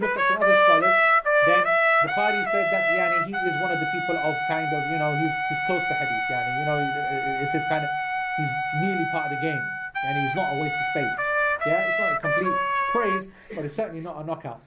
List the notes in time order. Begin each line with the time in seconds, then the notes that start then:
0.01 B4
0.17 C#5
0.40 D5
0.81 E5
1.24 D5
1.65 E5
2.07 F#5
2.46 E5
3.32 F#5
9.94 G5
10.35 F#5
11.17 D5
11.60 E5
12.23 D5
12.43 C#5